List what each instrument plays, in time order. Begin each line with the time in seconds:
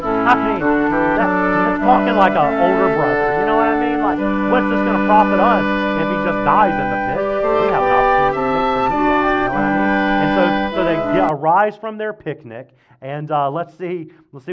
0.00 bassoon A2, clarinet C#4, oboe E4, flute A4
0.58 bassoon D3, clarinet D4, oboe F#4
0.89 bassoon E3, oboe G4
1.17 bassoon F#3, oboe A4, flute D5
1.79 bassoon G3, oboe B4, flute E5
2.38 bassoon A3, clarinet C#4, oboe A4
2.98 bassoon D3, clarinet D4, flute F#5
4.17 bassoon G3, oboe B4, flute D5
6.57 flute G5
7.13 clarinet G4, flute D5
7.41 bassoon A3, oboe C5
7.73 bassoon B3, oboe D5, flute G5
8.32 bassoon C4, oboe E5, flute A5
8.90 bassoon D4, clarinet F#4, oboe D5
9.22 flute G5
9.50 bassoon G3, clarinet D4, oboe B4
10.71 bassoon G#3, clarinet E4, flute E5
11.01 clarinet D4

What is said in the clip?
I mean, that talking like an older brother. You know what I mean? Like, what's this going to profit us if he just dies in the pit when we have an opportunity to make some moolah? You know what I mean? And so, so they get arise from their picnic, and uh, let's see, let's see